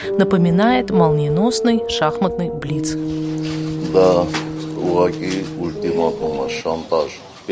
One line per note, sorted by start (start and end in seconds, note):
0.02 0.88 G3
0.88 1.73 A3
1.73 2.61 A#3
2.66 5.73 D#3
5.73 6.17 G#3
6.19 6.61 A#3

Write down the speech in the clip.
напоминает молниеносный шахматный блиц. Да, o aqui ultimatum, a chantagem.